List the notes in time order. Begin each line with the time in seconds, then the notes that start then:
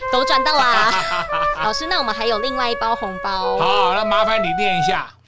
0.00 C5
0.52 E5
1.28 D5
1.57 C#5
3.40 B4
3.94 E5
4.44 F#5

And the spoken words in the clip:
都赚到啦！老师，那我们还有另外一包红包。好，那麻烦你念一下。